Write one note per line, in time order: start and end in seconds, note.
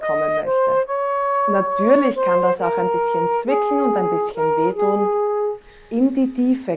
0.00 0.43 D#5
0.44 0.85 C5
0.85 2.14 C#5
2.14 2.57 C5
2.58 3.44 A#4
3.44 4.31 G#4
4.34 4.73 A#4
4.73 5.60 G#4